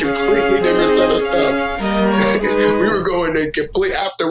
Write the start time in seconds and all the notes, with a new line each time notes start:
0.00 C#4 G#4 F5
0.60 C4 D#4 D#5
1.18 C#4 F5
1.78 G3 A#3 A#4 D#5
2.11 C#5
2.38 G#3 D#4 G#4 B4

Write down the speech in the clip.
completely different set of stuff. we were going to complete after